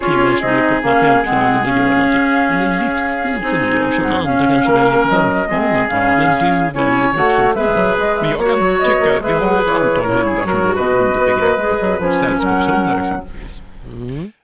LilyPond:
<<
  \new Staff \with { instrumentName = "flute" } { \time 4/4 \tempo 4 = 145 cis''4 dis''4 f''4 fis''4 | f''1~ | f''16 gis''4. fis''8 f''4.~ f''16~ | f''16 dis''2 f''4.~ f''16~ |
f''16 gis''4 fis''4 e''4 dis''8 e''16~ | e''16 cis''4 dis''4 e''8 fis''8 cis''8.~ | cis''2 dis''2~ | dis''4 gis''4 fis''2 | }
  \new Staff \with { instrumentName = "oboe" } { \time 4/4 gis'1~ | gis'1~ | gis'2.~ gis'16 ais'8.~ | ais'4~ ais'16 gis'2~ gis'8.~ |
gis'16 cis''2 b'4.~ b'16~ | b'16 cis''2 b'4.~ b'16~ | b'16 ais'8 gis'8 ais'8. b'2~ | b'2 ais'2 | }
  \new Staff \with { instrumentName = "clarinet" } { \time 4/4 f'4 dis'4 cis'4 c'4 | cis'1~ | cis'16 dis'2 cis'4.~ cis'16~ | cis'4~ cis'16 c'4 cis'4.~ cis'16~ |
cis'16 e'4 fis'4 gis'4.~ gis'16~ | gis'16 fis'2 gis'4.~ gis'16~ | gis'16 e'4 fis'2~ fis'8. | gis'4 cis'2. | }
  \new Staff \with { instrumentName = "bassoon" } { \time 4/4 cis'4 c'4 ais4 gis4 | cis'1~ | cis'16 c'2 cis'4 ais8.~ | ais16 fis4 gis4 cis4.~ cis16~ |
cis16 cis'4 a4 gis8 fis8 gis8.~ | gis16 ais8 fis8 b8 ais8 gis8 fis8 e8.~ | e16 cis4 fis8. b,4 b8 ais8 | gis8 fis8 f4 fis2 | }
>>